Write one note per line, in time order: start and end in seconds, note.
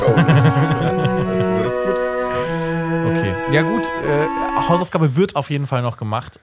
0.00 0.83 A#3
0.00 0.84 C#4
0.00 0.83 C#5
0.00 1.20 F#5
0.83 1.63 F#3
0.83 2.46 F#4
0.83 1.24 B4
1.24 1.62 A#4
1.24 1.64 E5
1.62 2.45 B3
1.62 4.02 B4
1.62 2.43 D#5
2.43 3.25 E3
2.43 4.82 E4
2.43 4.03 G#5
3.25 4.03 E4
4.02 4.82 C#4
4.02 4.82 C#5
4.02 4.82 A5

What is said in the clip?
go, go. ja, das, ist, so, das ist gut. Okay. Ja, gut. Äh, Hausaufgabe wird auf jeden Fall noch gemacht.